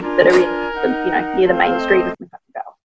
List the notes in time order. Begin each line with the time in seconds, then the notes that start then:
0.00 D4 F4 A#4 G#5
0.72 D#4 F#5
1.43 A3 C4 C5 F5
1.78 D#5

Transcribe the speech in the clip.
of that are in the you know near the main street of McLaren.